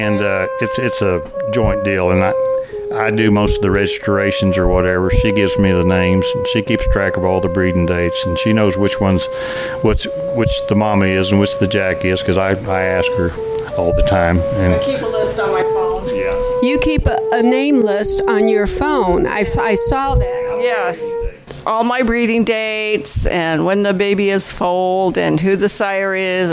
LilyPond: \new Staff \with { instrumentName = "horn" } { \time 4/4 \tempo 4 = 90 c''2 cis''4 c''4 | gis'2 cis''4. b'8~ | b'2 c''2~ | c''2. cis''4~ |
cis''2. b'4 | a'8 d''4 cis''4 b'8 a'4 | b'4. a'4 gis'8 g'4 | fis'4 ais'4 b'4. ais'8 | }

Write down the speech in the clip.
and uh, it's it's a joint deal, and I. I do most of the registrations or whatever. She gives me the names, and she keeps track of all the breeding dates, and she knows which ones, what's which the mommy is and which the jack is, because I I ask her all the time. And I keep a list on my phone. Yeah. You keep a, a name list on your phone. I, I saw that. Yes. All my breeding dates and when the baby is foaled and who the sire is